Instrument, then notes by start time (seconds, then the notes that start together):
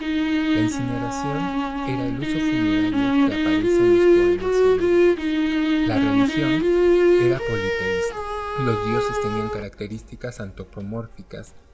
viola
0.00 D#4
0.71 C#4
2.22 D#4
2.92 C#4
3.31 D#4
3.62 F4
4.41 F#4
4.79 F4
5.17 D#4
5.91 C#4
6.28 D#4
6.61 F4
7.39 A#4
8.11 G#4